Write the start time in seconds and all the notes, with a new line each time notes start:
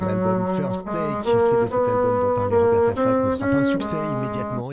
0.00 F#3
0.85 G#3
1.24 A#3
1.70 B3
2.49 A#3
2.95 C4
3.39 C#4
3.78 G#3